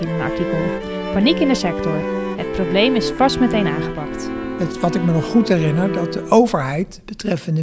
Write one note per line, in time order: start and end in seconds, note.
0.00 0.40 A3
0.00 0.79 E4
0.00 1.60 A4
0.00 0.80 C5
0.42 0.81 G3
0.80 1.60 F#3
0.80 2.38 D4
0.80 1.20 D5
1.20 1.60 C5
1.60 2.39 G3
1.60 1.99 G4
1.60 2.36 B4
2.01 2.38 F#4
2.36 2.77 C3
2.36 3.17 C4
2.36 4.75 E4
2.36 3.15 A4
2.77 3.16 D3
3.17 3.97 E3
3.17 3.95 B3
3.17 3.96 G4
3.95 4.75 A2
3.95 4.74 C4
3.95 5.56 F#4
4.74 5.55 B2
4.74 5.14 B3
4.74 5.55 D#4
5.15 5.54 A3
5.54 6.34 E3
5.54 6.33 G3
5.54 6.36 B3
5.54 6.35 E4